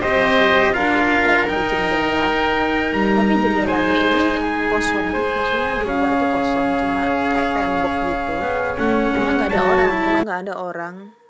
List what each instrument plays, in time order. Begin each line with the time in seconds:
0.00 double bass C4, cello G4, oboe C5, trumpet D#5
0.72 double bass D4, cello F4, oboe A#4, trumpet F5
1.48 double bass D#4, cello D#4, trumpet G5
2.92 double bass G3, trumpet A#5
3.66 double bass G#3, oboe C5, trumpet G#5
4.41 oboe G#4
5.12 cello G#4, oboe C5
5.84 double bass C#4, oboe C#5, trumpet F5
8.40 double bass B3
8.77 double bass A3, cello C#4, trumpet F#5
9.16 double bass G#3
9.49 double bass F#3, cello F#4, trumpet A5
9.88 cello E4